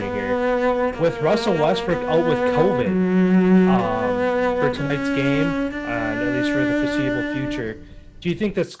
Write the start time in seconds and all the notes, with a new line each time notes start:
0.00 B3
0.94 A#3
1.91 B3
2.84 F#3
3.80 B3
4.77 C#4
5.71 D4